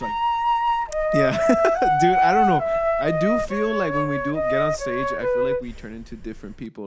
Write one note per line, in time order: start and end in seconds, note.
0.00 0.87 A#5
0.87 1.31 D#5
1.31 1.75 E5
1.75 2.59 F#5
2.59 3.03 E5
3.03 3.46 D#5
3.49 4.33 C#5
4.33 4.77 D#5
4.78 5.21 C#5
5.21 5.64 B4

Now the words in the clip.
like, Yeah, dude, I don't know. I do feel like when we do get on stage, I feel like we turn into different people.